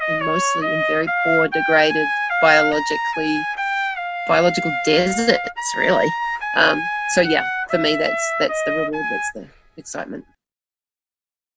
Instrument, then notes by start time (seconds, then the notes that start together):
trumpet
0.00 D#5
0.20 C#5
0.61 D#5
1.06 F5
1.51 G5
1.88 G#5
2.30 F5
2.72 A#5
3.14 G#5
3.57 G5
3.95 F5
5.55 A#5
6.40 G#5
7.24 F#5
7.69 E5
8.48 D#5
8.92 G#5